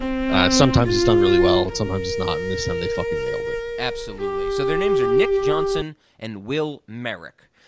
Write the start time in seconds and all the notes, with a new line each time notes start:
0.00 C4
0.84 F4
1.68 A#4
4.18 G4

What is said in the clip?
Uh, sometimes it's done really well, sometimes it's not, and this time they fucking nailed it. Absolutely. So their names are Nick Johnson and Will Merrick.